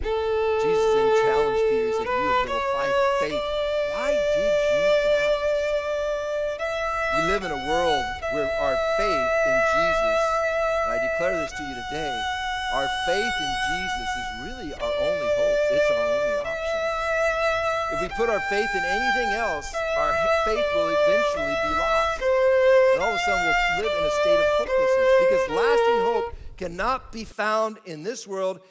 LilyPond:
\new Staff \with { instrumentName = "violin" } { \time 4/4 \tempo 4 = 73 a'2~ a'8 b'8 cis''4 | d''1 | e''4 fis''4 e''2~ | e''2 fis''2~ |
fis''2 d''2 | e''2 g''2 | e''4 d''4 e''4 c''4 | f''4 d''4 c''4 ais'4 | }